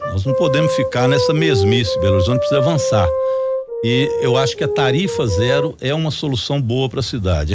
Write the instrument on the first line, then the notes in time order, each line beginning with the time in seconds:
horn
0.00 D5
0.25 C5
0.91 B4
1.36 G4
1.83 C5
2.28 D5
2.74 C5
3.68 A#4
4.55 G#4
5.03 A#4
5.26 B4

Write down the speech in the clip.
Nós não podemos ficar nessa mesmice. Belo Horizonte precisa avançar. E eu acho que a tarifa zero é uma solução boa para a cidade.